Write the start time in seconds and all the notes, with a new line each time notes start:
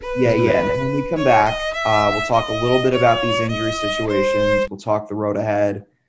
0.02 B4
1.16 C#5
1.46 D#5
1.73 E5
2.33 D#5
2.92 C#5
3.48 D#5
4.09 C5